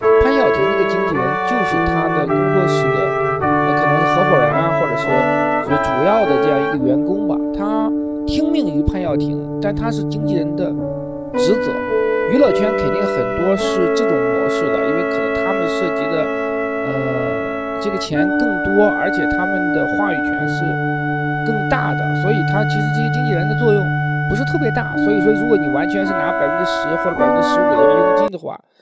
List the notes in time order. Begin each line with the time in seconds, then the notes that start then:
0.01 A3 E4 A4 C#5
0.56 G3
1.13 F#3 F#4 D5
1.70 E3
2.25 D3 G4 E5
2.81 C#3
3.40 D3 F#4 D5
4.50 C#4 E4 E5
5.08 B3 D4
5.65 C#4 E4 G5
6.22 A3 C#4
6.77 D4 F#5
9.07 D3
10.20 D4
10.78 C#4
11.32 B3 B4
11.88 A3
12.43 G3 E5
13.56 A3 C#4 A4
18.09 D4 F#5
20.37 D3
24.92 D4
26.01 C#4 E4
27.17 B3 D4 D5
27.75 A3 C#5